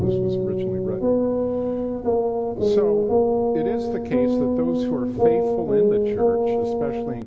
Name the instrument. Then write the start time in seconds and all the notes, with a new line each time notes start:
tuba
0.00 F#3
1.00 B3
2.04 A#3
2.59 G#3
3.08 A#3
4.10 B3
5.18 A#3
5.66 G#3
6.17 A#3